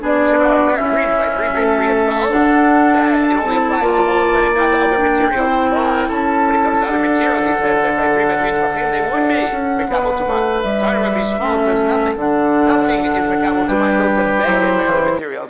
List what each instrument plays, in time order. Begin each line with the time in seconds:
0.00 bassoon B3, clarinet D4, oboe G#4, flute D5
0.40 oboe F#4
0.73 clarinet C#4, oboe E4, flute E5
0.80 bassoon C#4
1.54 bassoon A3, oboe A4
2.29 clarinet D4, bassoon D4, flute F#5
3.03 flute A5
3.42 bassoon C4, clarinet E4
3.79 bassoon A#3, clarinet F4, oboe D5
4.54 clarinet E4, flute G5
4.96 clarinet D4
5.31 bassoon C4, clarinet E4, oboe C5
5.74 oboe A#4
6.07 bassoon C#4, oboe A4, flute A5
6.85 clarinet D4, bassoon D4, flute F#5
7.59 bassoon D3
9.12 bassoon D4
9.50 bassoon C#4
9.88 bassoon B3, oboe B4
10.26 bassoon A3
10.61 bassoon G3, flute E5
11.40 bassoon A3, clarinet C#4, oboe A4
12.16 bassoon D3, clarinet D4, flute F#5
13.66 bassoon G3, oboe G4, flute B4
14.43 bassoon F#3, clarinet E4, flute C5
14.85 bassoon E3